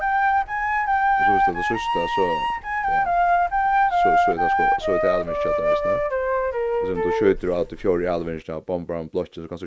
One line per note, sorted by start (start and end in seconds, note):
0.00 0.43 G5
0.47 0.86 G#5
0.86 1.51 G5
1.53 1.73 G#5
1.73 2.60 A#5
2.63 2.83 G#5
2.83 3.05 G5
3.05 3.48 F5
3.50 3.90 G5
3.90 4.34 F5
4.37 4.80 G5
4.80 5.24 D#5
5.26 6.10 D5
6.10 6.51 C5
6.51 6.94 A#4
6.94 7.38 A4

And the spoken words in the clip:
Og så visst det sista så, ja, så, så är det, så är det alvinskjøtt der, isne. Og så du då skjuter du fjord i alvinskjøtt, bomb bomb blotchen, så kan du